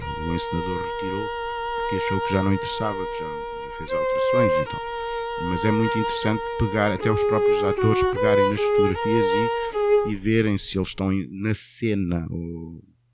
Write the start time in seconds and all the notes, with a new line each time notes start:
0.00 A#4
3.88 C5
4.65 A#4
7.00 G#4
7.77 F#4
8.15 B4
8.56 G#4
8.94 A#4
9.72 G#4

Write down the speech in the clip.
o encenador retirou porque achou que já não interessava, que já fez alterações e tal. Mas é muito interessante pegar, até os próprios atores pegarem nas fotografias e, e verem se eles estão na cena ou,